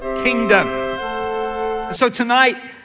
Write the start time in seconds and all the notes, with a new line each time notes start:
0.00 C4 G4 C5 E5
0.97 A3 A4 F#5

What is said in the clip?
kingdom. So tonight,